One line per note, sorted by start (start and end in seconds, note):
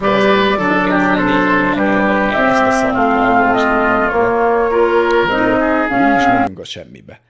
0.00 0.58 G3
0.00 0.60 G4
0.00 0.58 B4
0.00 1.17 D5
0.58 1.75 F#3
0.58 2.35 D4
0.58 0.87 A4
0.89 1.17 G4
1.17 1.76 A4
1.17 1.75 C5
1.75 2.34 G3
1.75 2.93 G4
1.75 2.32 B4
2.32 2.93 C4
2.32 4.11 C4
2.32 2.91 E5
2.93 4.11 A3
2.93 4.70 F4
2.93 3.53 F5
3.53 4.09 D#5
4.09 4.70 A#3
4.09 5.27 A#3
4.09 5.26 C#5
4.70 5.29 F4
4.70 5.59 A#4
5.27 5.86 C4
5.27 5.89 D#4
5.27 5.88 D#5
5.60 6.47 G#4
5.89 6.18 C#4
5.89 6.47 C#4
5.89 6.47 F5
6.19 6.47 C4